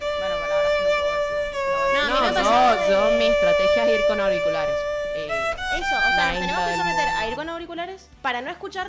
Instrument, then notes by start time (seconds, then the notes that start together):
violin
0.00 D5
1.52 C#5
2.09 D5
5.28 E5
5.57 F#5
5.80 G5
6.34 A5